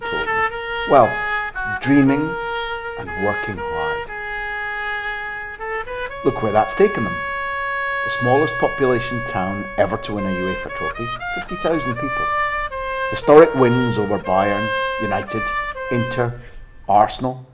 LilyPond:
\new Staff \with { instrumentName = "oboe" } { \time 4/4 \tempo 4 = 118 ais'8 a'8 ais'4 gis'4 fis'8 gis'8 | ais'2 gis'4 ais'4 | gis'2. a'8 b'8 | cis''1~ |
cis''1 | c''4 cis''8 dis''8 f''8 dis''8 cis''8 d''8~ | d''4 c''4 ais'2 | c''2 d''4 c''4 | }